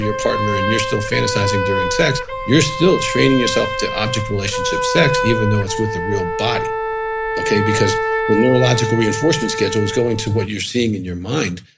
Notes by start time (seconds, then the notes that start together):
0.00 C5
1.11 B4
2.27 C5
4.51 B4
5.67 A4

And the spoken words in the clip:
your partner and you're still fantasizing during sex, you're still training yourself to object relationship sex, even though it's with a real body. Okay. Because the neurological reinforcement schedule is going to what you're seeing in your mind.